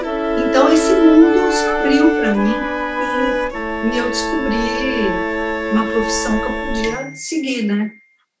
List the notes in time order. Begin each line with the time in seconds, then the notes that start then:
0.00 C#4 E4 A4 E5
1.20 D4 F#5
2.34 B3 B4 G#5
3.49 A3 E4 C#5 A5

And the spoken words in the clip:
Então, esse mundo se abriu para mim e, e eu descobri uma profissão que eu podia seguir, né?